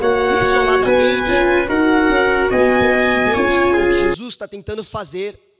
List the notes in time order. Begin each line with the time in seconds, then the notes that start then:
0.00 A#3 F#4 C#5 F#5
0.84 B3 B4 G#5
1.26 C#4 F4
1.66 D#4 F#4 A#4 F#5
2.09 C#4
2.50 B3 D#5 G#5
3.33 C#4 F4 C#5
3.73 G#4